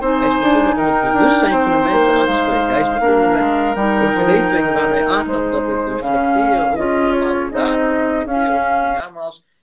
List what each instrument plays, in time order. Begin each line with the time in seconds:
0.00 bassoon C4, clarinet D#4, oboe C5, flute G#5
0.42 bassoon D4
0.76 bassoon D#4, oboe A#4, flute G5
1.13 bassoon D4
1.50 bassoon C4, oboe C5
1.91 bassoon A#3
2.26 bassoon G#3, flute F5
2.99 bassoon A#3, clarinet D4, oboe A#4
3.40 bassoon G#3
3.74 bassoon G3, clarinet D#4, flute G5
4.15 bassoon F3
4.52 bassoon D#3
5.25 bassoon G#3, oboe G#4, flute C5
6.00 bassoon C#3, clarinet C#4, flute F5
6.75 bassoon C#4, clarinet F4, flute D#5
7.12 flute C#5
7.50 bassoon C4, clarinet D#4, flute D#5
8.25 bassoon C#4, clarinet C#4, flute F5